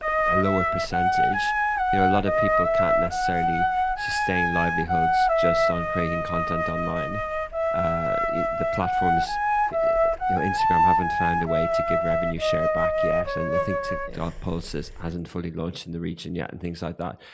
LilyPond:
\new Staff \with { instrumentName = "flute" } { \time 4/4 \tempo 4 = 136 dis''4 e''4 fis''4 gis''4 | fis''4 dis''4 e''4 fis''4~ | fis''4 gis''2 fis''4 | e''4 dis''2.~ |
dis''4 e''2. | fis''4 gis''4 e''4 fis''8 gis''8 | a''4 gis''4 e''2 | dis''2 cis''2 | }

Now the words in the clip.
a lower percentage. You know, a lot of people can't necessarily sustain livelihoods just on creating content online. Uh, the platforms, you know, Instagram haven't found a way to give revenue share back yet, and I think TikTok Pulse is, hasn't fully launched in the region yet, and things like that.